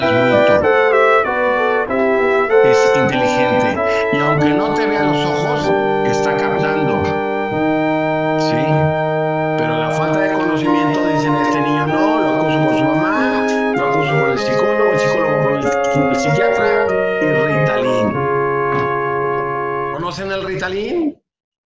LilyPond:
<<
  \new Staff \with { instrumentName = "trumpet" } { \time 4/4 \tempo 4 = 96 g''4 fis''8 e''8 d''4 e''4 | fis''4 g''4 e''4 fis''4~ | fis''4 g''2.~ | g''1~ |
g''4 ais''4. gis''8 g''4~ | g''4 gis''4 f''4 dis''4~ | dis''4 f''2 dis''4~ | dis''8 cis''2.~ cis''8 | }
  \new Staff \with { instrumentName = "horn" } { \time 4/4 e''8 d''8 c''4 b'8 a'8 g'4 | c''4 b'4 a'2~ | a'4 ais'2.~ | ais'1~ |
ais'1~ | ais'4 gis'4. ais'8 c''4~ | c''4 cis''2~ cis''8 c''16 ais'16 | c''4 gis'2. | }
  \new Staff \with { instrumentName = "trombone" } { \time 4/4 b'4 a'8 g'8 fis'4 e'4 | a'4 d'4 e'4 d'4~ | d'1 | dis'1~ |
dis'4 f'8 dis'8 f'4 dis'4~ | dis'2 f'8 g'8 gis'4~ | gis'2 ais'2 | gis'8 dis'8 f'2. | }
  \new Staff \with { instrumentName = "tuba" } { \time 4/4 e'4 a4 b4 c'8 b8 | a4 b4 cis'4 d'4 | d4 g2. | dis1 |
dis'4 d'2 dis'4~ | dis'4 c'4 cis'4 gis4~ | gis4 cis'8 c'8 ais8 gis8 fis4 | gis4 cis2. | }
>>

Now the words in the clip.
es bruto. Es inteligente. Y aunque no te vea los ojos, está captando. ¿Sí? Pero la falta de conocimiento, dicen, este niño no, lo acuso con su mamá, lo acuso con el psicólogo, el psicólogo con el, el psiquiatra y Ritalin. ¿Conocen el Ritalin?